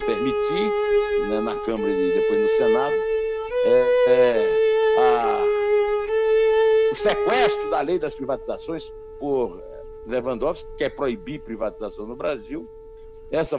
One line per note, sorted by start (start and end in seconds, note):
0.00 1.72 G#4
1.76 3.49 A4
3.49 4.34 B4
4.34 5.21 A4
5.21 6.08 G#4
6.08 6.95 A4
6.98 7.81 G#4
7.81 13.47 A4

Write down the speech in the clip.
permitir, né, na Câmara e depois no Senado. É, a, o sequestro da lei das privatizações por Lewandowski, que quer proibir privatização no Brasil, essa